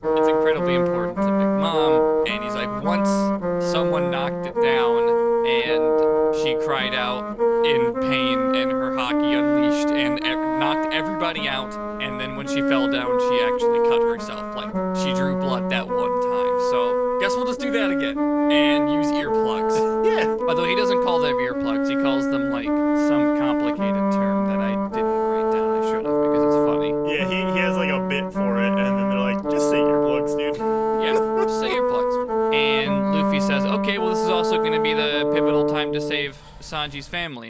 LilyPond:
\new Staff \with { instrumentName = "bassoon" } { \time 4/4 \tempo 4 = 53 dis8 f8 g8 dis8 gis8 g8 f4 | ais4 dis4 gis8 ais8 c'4 | d'4 dis'4 gis4 cis'8 b8 | ais8 gis8 fis4 b4. cis'8 |
d'4 a4 b4 cis'4 | d'4 g4 a4 d4 | fis4 g4 d4 a4 | b8 a8 g4 a4 d4 | }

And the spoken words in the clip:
it's incredibly important to Big Mom. And he's like, once someone knocked it down and she cried out in pain and her haki unleashed and e- knocked everybody out. And then when she fell down, she actually cut herself. Like she drew blood that one time. So guess we'll just do that again and use earplugs. yeah. Although he doesn't call them earplugs, he calls them like some complicated term that I didn't write down. I should have because it's funny. Yeah, he, he has like a bit for it, and then they're like, just say earplugs, dude. Yeah, just say earplugs. And Luffy says, okay, well, this is also going to be the pivotal time to save Sanji's family.